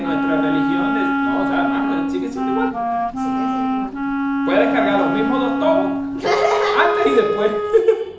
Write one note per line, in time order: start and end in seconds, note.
0.00 2.33 C#4
2.33 2.72 C4
2.72 3.11 A#3
3.12 3.90 C4
3.92 6.23 C#4
6.23 7.79 G#4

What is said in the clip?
nuestra religión... de- no, o sea, hermano, sigue siendo igual. Sigue siendo igual. Puedes cargar los mismos dos tobos antes y después.